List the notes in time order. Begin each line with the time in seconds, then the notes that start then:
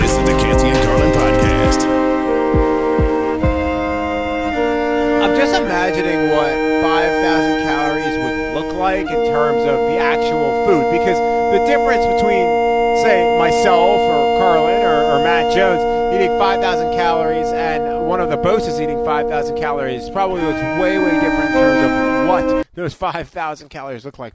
0.00 C3 D#4 G4 C5
1.13 C4
2.25 A#3
3.38 G#3 C5 F5
4.52 A#3 D4 A#4
5.63 D#3 D#4 G5
9.04 A#3 D4 F5
20.35 D#4 G5
20.95 D4
21.51 C4 C5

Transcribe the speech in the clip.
This is the Canty and Carlin podcast. I'm just imagining what 5,000 calories would look like in terms of the actual food because the difference between say myself or Carlin or, or Matt Jones eating 5,000 calories and one of the bosses eating 5,000 calories probably looks way, way different in terms of what those 5,000 calories look like.